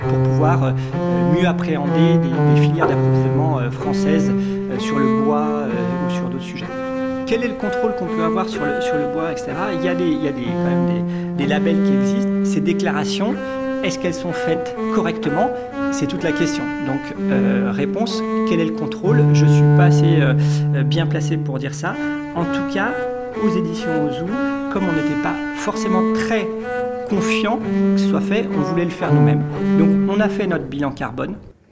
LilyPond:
\new Staff \with { instrumentName = "double bass" } { \time 4/4 \tempo 4 = 63 c4 f4 e8 d8 c4 | g4 a4 f4 c'4 | b8 a8 b4 c'4 f4 | g2 c'4 b8 a8 |
b8 cis'8 d'4 g4 a4 | d2. d'8 cis'8 | b8 a8 b8 cis'8 d'4 a4 | b8 a8 g4 fis8 d8 g4 | }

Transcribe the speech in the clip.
pour pouvoir euh, mieux appréhender des, filières d'approvisionnement euh, françaises sur le bois ou sur d'autres sujets. Quel est le contrôle qu'on peut avoir sur le, sur le bois, etc. Il y a, des, il y a des, quand même des, des labels qui existent. Ces déclarations, est-ce qu'elles sont faites correctement? C'est toute la question. Donc, réponse, quel est le contrôle? Je suis pas assez bien placé pour dire ça. En tout cas, aux éditions Ozu, comme on n'était pas forcément très confiant que ce soit fait, on voulait le faire nous-mêmes. Donc on a fait notre bilan carbone